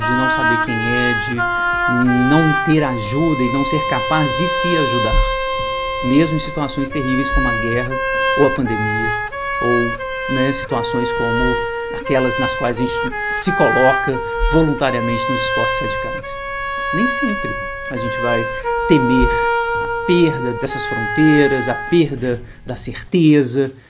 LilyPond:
\new Staff \with { instrumentName = "oboe" } { \time 4/4 \tempo 4 = 87 dis'4 gis'4 f'4 g'4 | c''1~ | c''2 cis''4. c''8~ | c''8 gis'4 cis''4 c''4 ais'8~ |
ais'4. c''4 ais'8 gis'8 g'8~ | g'8 ais'4 c''2 cis''8~ | cis''2 c''4 ais'4~ | ais'2 gis'2 | }